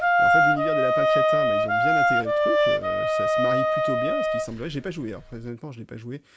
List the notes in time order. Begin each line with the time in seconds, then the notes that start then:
0.00 F5
0.56 D#5
1.67 F5
2.24 D5
2.80 D#5